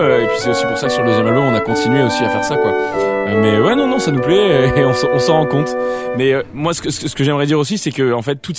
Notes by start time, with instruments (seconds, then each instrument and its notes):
0.00 tuba A3, trombone E4, horn C#5, trumpet E5
0.20 horn B4
0.40 tuba A#3, trombone C#4, horn C#5, trumpet F#5
0.81 tuba B3, trombone F#4, horn B4, trumpet D5
1.23 tuba C#4, trombone E4, trumpet E5
1.45 horn A4
1.66 trombone D4, tuba D4, trumpet F#5
2.06 tuba B3, horn B4, trumpet G5
2.49 tuba A3, horn F#4, trumpet F#5
2.89 tuba G3, horn B4, trumpet E5
3.29 tuba A3, trombone C#4, horn A4
3.52 horn G4
3.73 tuba A#3, horn F#4, trumpet F#5
4.15 trombone B3, tuba B3, trumpet D5